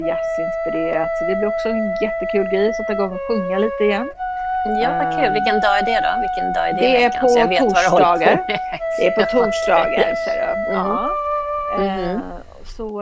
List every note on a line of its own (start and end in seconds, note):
0.00 3.09 E5
3.09 4.12 C#5
4.13 8.78 F#5
8.78 10.82 E5
10.82 11.86 D5